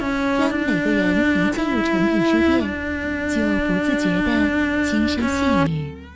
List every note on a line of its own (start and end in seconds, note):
0.00 0.50 C#4
0.50 1.53 D4
1.57 2.60 E4
2.60 5.18 D4
5.21 5.67 C#4